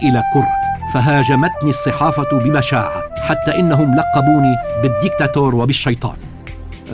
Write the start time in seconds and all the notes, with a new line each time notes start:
0.00 G5
0.80 A5
1.54 D5
3.09 E5
3.85 F5
4.62 D5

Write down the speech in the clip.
إلى كرة. فهاجمتني الصحافة ببشاعة حتى إنهم لقبوني بالديكتاتور وبالشيطان.